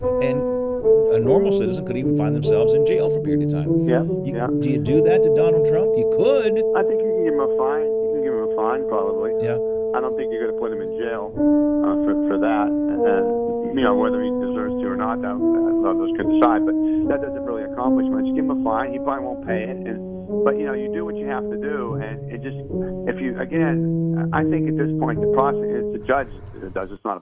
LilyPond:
\new Staff \with { instrumentName = "tuba" } { \time 4/4 \tempo 4 = 74 b4 a8 g8 fis8 d8 a4 | d8 e8 fis8 d8 a2~ | a1~ | a2 d'2 |
ais4 b2 e'4 | dis'4 cis'4 c'4 cis'4 | fis4 gis2 cis4 | fis4 e4 dis4 gis4 | }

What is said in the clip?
and a normal citizen could even find themselves in jail for a period of time. Yeah, You, yeah. Do you do that to Donald Trump? You could. I think you can give him a fine. You can give him a fine, probably. Yeah. I don't think you're going to put him in jail uh, for for that, and you know whether he deserves to or not, that, that others can decide. But that doesn't really accomplish much. You give him a fine, he probably won't pay it, and but you know you do what you have to do, and it just if you again, I think at this point the prosecutor, it's the judge that does, it's not a